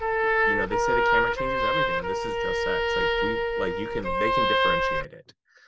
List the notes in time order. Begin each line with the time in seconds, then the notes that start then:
0.00 A4
0.70 A#4
1.36 C5
2.02 A#4
4.04 C5